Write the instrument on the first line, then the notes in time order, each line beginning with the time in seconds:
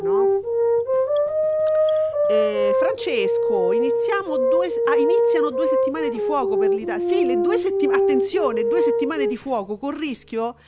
horn
0.00 G4
0.43 A#4
0.85 C5
1.07 D5
1.28 D#5
2.12 D5
2.53 C5
2.97 A#4
4.26 C5
4.67 A#4
5.51 C5
5.95 A#4
6.14 G#4
6.38 G4
6.82 F4
7.66 G4
8.32 G#4
8.50 A#4
9.14 G#4